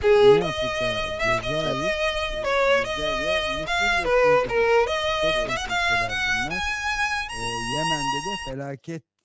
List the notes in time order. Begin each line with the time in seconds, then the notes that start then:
0.01 G#4
0.41 D#5
1.19 E5
1.42 D#5
2.44 C#5
2.84 D#5
3.66 F5
4.04 B4
4.49 A#4
4.86 D#5
5.48 E5
5.56 F#5
5.69 F5
6.08 F#5
6.50 G#5
7.28 A#5